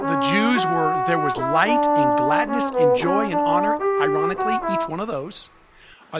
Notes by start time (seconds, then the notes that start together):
0.00 C#4
0.54 F#4
1.38 E4
1.65 D4
2.47 C#4
2.72 B3
3.03 C#4
3.30 D4
3.80 G4
4.37 F#4
4.62 E4